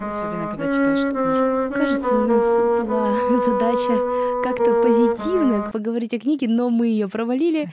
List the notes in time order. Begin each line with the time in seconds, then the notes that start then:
0.00 G#3
0.57 C#4
1.13 C4
1.70 C#4
2.02 B3
2.27 A#3
2.87 B3
4.57 A#3
5.18 G#3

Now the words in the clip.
Особенно, когда читаешь эту книжку. Кажется, у нас была задача как-то позитивно поговорить о книге, но мы ее провалили.